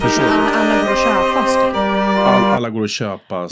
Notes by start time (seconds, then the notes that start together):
0.00 D#4 G4 A#4 D#5
0.42 D4
0.85 C4 C5
1.72 G3 A#4 D5
2.15 F4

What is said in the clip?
Förstår du? alla går att köpas typ. All, alla går att köpas.